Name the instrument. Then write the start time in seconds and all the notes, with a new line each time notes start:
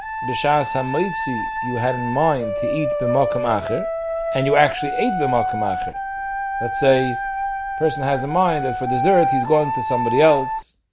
flute
0.00 A5
2.38 D5
3.58 E5
4.72 F#5
5.92 G5
8.27 F#5
8.84 G5
9.43 A5